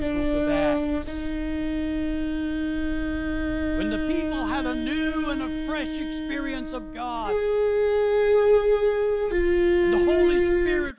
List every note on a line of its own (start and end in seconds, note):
0.00 1.03 D4
1.06 7.25 D#4
7.25 9.31 G#4
9.31 10.86 F4